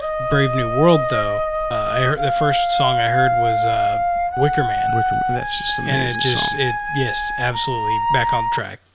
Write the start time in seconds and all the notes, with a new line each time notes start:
0.00 D#5
2.16 F5
4.30 F#5
5.36 G#5
7.51 A#5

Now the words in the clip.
Brave New World though. Uh, I heard the first song I heard was uh, Wicker Man. Wicker, Man. that's just amazing. and it just song. it yes, absolutely back on track.